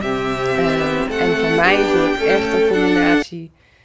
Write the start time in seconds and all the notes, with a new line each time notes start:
0.00 C3 C4 G4 E5
0.57 C4
0.77 B3
1.09 A3 A4 F#5
1.61 B3 D4 G4 G5
2.16 A3 C#4 A4
2.71 D4 F#5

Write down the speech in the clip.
Ehm, en voor mij is dat ook echt een combinatie